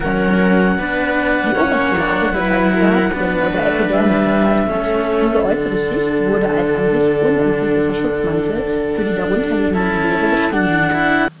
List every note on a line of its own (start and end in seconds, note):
0.00 0.77 F#3
0.00 0.78 C#4
0.00 0.77 A#4
0.00 3.89 F#5
0.77 1.55 B3
0.77 1.55 D4
0.77 1.55 B4
1.55 2.32 A#3
1.55 1.94 C#4
1.55 2.33 C#5
1.98 2.32 D4
2.32 3.10 F#3
2.32 3.10 E4
2.32 2.72 B4
2.75 3.13 A#4
3.12 3.51 B3
3.12 4.69 D4
3.12 4.69 B4
3.51 3.89 A3
3.89 4.66 G3
3.89 5.45 E5
4.66 5.44 A3
4.66 5.47 C#4
4.66 11.28 A4
5.44 8.95 D3
5.44 9.73 D4
5.44 9.74 F#5
8.97 9.73 D4
9.73 10.51 C#4
9.73 10.51 E4
9.73 10.51 A5
10.51 10.90 D4
10.51 11.28 D4
10.51 11.28 F#5
10.92 11.28 E4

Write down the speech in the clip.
lassen. Die oberste Lage wird als Scarfskin oder Epidermis bezeichnet. Diese äußere Schicht wurde als an sich unempfindlicher Schutzmantel für die darunterliegenden Gewebe beschrieben.